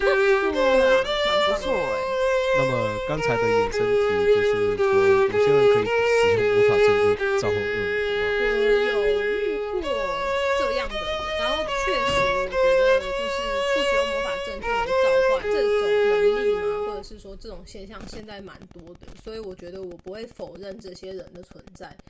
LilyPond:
\new Staff \with { instrumentName = "violin" } { \time 4/4 \tempo 4 = 113 g'4 c''4 d''4 c''4~ | c''2 ais'4 gis'4~ | gis'4 g'4 gis'4 ais'4 | gis'4. g'8 gis'2~ |
gis'2~ gis'8 cis''4.~ | cis''8 dis''4. cis''4. c''8~ | c''8 cis''2. ais'8 | c''4 gis'2. | }